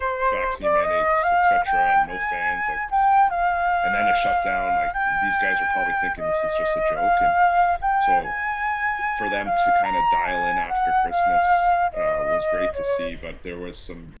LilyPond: \new Staff \with { instrumentName = "flute" } { \time 4/4 \tempo 4 = 146 c''4. d''8 dis''4 f''4 | g''4 gis''2 g''4 | f''1 | g''2. dis''4~ |
dis''4 f''2 g''4 | gis''2. f''4 | ais''4 gis''4 fis''4 f''4~ | f''4 dis''2 cis''4 | }